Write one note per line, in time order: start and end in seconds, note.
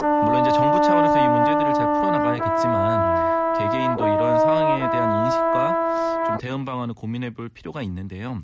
0.00 2.38 D4
2.38 3.98 E4
3.99 4.79 D#4
4.79 6.39 E4